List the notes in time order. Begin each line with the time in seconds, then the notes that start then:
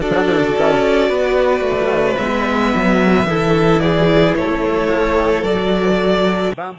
0.00 D4 F#4 A4 D5
0.57 C#4
1.09 B3 B4
1.60 A3
2.17 G#3 B3 E5
2.75 F#3
3.23 E3 E4 A4
3.80 G#4 D5
4.35 A3 A4 C#5
5.42 F#3 F#4 D5